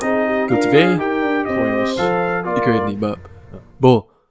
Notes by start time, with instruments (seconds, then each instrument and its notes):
0.00 tuba C4, trombone D#4, horn G#4, trumpet D#5
0.26 horn G4
0.48 tuba D4, horn F4, trombone A#4, trumpet F5
0.74 trombone G#4
0.97 tuba D#4, trombone G4, horn A#4, trumpet G5
1.21 tuba D4
1.45 tuba C4, horn C5, trumpet D#5
1.96 tuba F3, trombone A4, trumpet F5
2.44 tuba A#3, trombone F4, horn A#4, trumpet D5